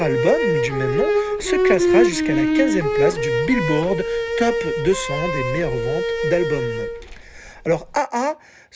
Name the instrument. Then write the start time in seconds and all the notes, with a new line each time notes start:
viola
0.00 A#4
0.69 G#4
1.45 F#4
1.77 F4
2.11 D#4
2.80 G#4
3.16 A#4
3.50 B4
3.87 A#4
4.91 C5
5.61 A#4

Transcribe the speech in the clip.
album du même nom se classera jusqu'à la 15e place du Billboard Top 200 des meilleures ventes d'albums. Alors AA,